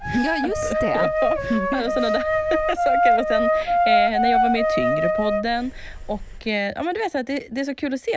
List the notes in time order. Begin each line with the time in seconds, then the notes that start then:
0.00 G#5
0.48 D#5
1.35 C#5
1.83 D#5
2.75 F5
3.17 D#5
3.65 F5
4.11 F#5
4.55 D#5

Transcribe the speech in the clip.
ja, just det. ja, alla sådana där saker. Och sen eh, när jag var med i Tyngre-podden. Och, eh, ja, men du vet, så här, det, det, är så kul att se